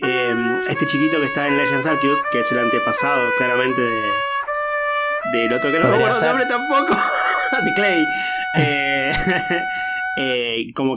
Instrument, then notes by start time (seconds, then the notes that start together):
trumpet
0.02 F#4
0.73 C#5
1.47 B4
1.86 C#5
2.23 D5
2.97 B4
3.68 C#5
4.46 D5
5.21 E5
5.94 F#5